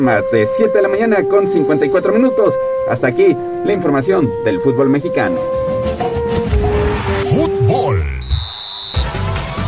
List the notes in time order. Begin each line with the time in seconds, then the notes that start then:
0.00 C5
1.00 G4
2.00 C5
2.98 F4
3.99 A#4
5.00 C5
5.99 A#4
6.49 G#4
7.03 G4